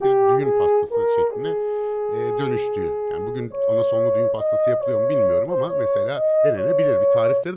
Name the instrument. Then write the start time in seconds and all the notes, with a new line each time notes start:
horn
0.00 G4
0.41 G#4
0.90 A#4
1.31 G#4
3.51 C#5
4.37 D#5
4.80 C#5
5.48 C5
5.67 C#5
6.14 D#5
6.56 C#5